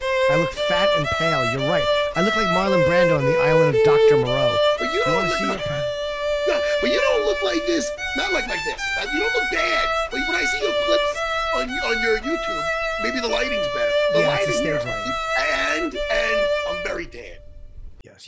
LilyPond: \new Staff \with { instrumentName = "violin" } { \time 4/4 \tempo 4 = 113 c''4 d''4 e''4 d''4 | e''4 c''4 b'4 a'4 | d''4 e''4. d''4.~ | d''2. fis''4 |
a''8 g''8 fis''4 e''4 fis''4 | d''4 e''4 fis''4 e''4~ | e''4 d''2. | e''2 d''2 | }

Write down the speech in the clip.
I look fat and pale. You're right. I look like Marlon Brando on the island of Dr. Moreau. But you You don't look. see like, your No, but you don't look like this. Not like like this. You don't look bad. But when I see your clips on on your YouTube, maybe the lighting's better. The Yeah, lighting stage lighting. And and I'm very tan. Yes,